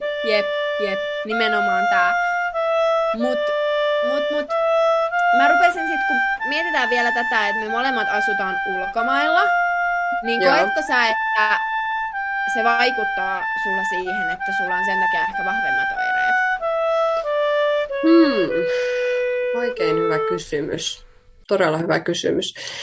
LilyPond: \new Staff \with { instrumentName = "clarinet" } { \time 4/4 \tempo 4 = 94 d''2 f''2 | e''4 d''2 e''4 | f''4 g''4 a''2 | g''2 f''2 |
g''4 a''2 g''4~ | g''4 a''4 fis''8 g''8 a''4 | g''4 fis''4 e''4 d''4 | cis''4 b'2 a'4 | }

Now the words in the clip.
jep, jep, nimenomaan tämä. Mutta mut, mut, mä rupesin sitten, kun mietitään vielä tätä, että me molemmat asutaan ulkomailla, niin Joo. koetko sä, että se vaikuttaa sulla siihen, että sulla on sen takia ehkä vahvemmat oireet? Hmm. Oikein hyvä kysymys. Todella hyvä kysymys.